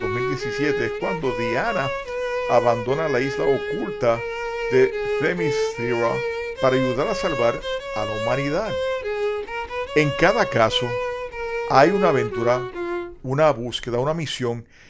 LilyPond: \new Staff \with { instrumentName = "violin" } { \time 4/4 \tempo 4 = 146 fis'4 gis'4. ais'8 b'4 | cis''4 b'2 gis'4~ | gis'2 ais'2 | gis'4 a'4 ais'2 |
c''4 cis''4. c''8 cis''4~ | cis''4 c''4 gis'4 ais'8 b'8 | cis''2 b'4. ais'8~ | ais'8 gis'4. fis'4 f'4 | }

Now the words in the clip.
2017 es cuando Diana abandona la isla oculta de Themyscira para ayudar a salvar a la humanidad. En cada caso hay una aventura, una búsqueda, una misión